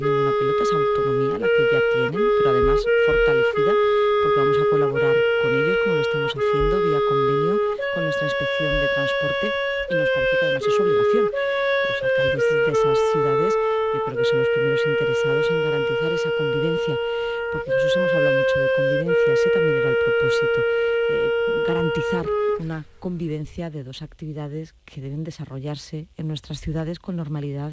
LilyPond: \new Staff \with { instrumentName = "clarinet" } { \time 4/4 \tempo 4 = 85 gis'2 ais'4 gis'4 | ais'4 gis'2 ais'4~ | ais'4 gis'2 cis''4~ | cis''2 c''4 gis'4 |
cis''4 c''8 ais'8 a'2 | ais'1~ | ais'4 c''2 ais'4~ | ais'2.~ ais'8 gis'8 | }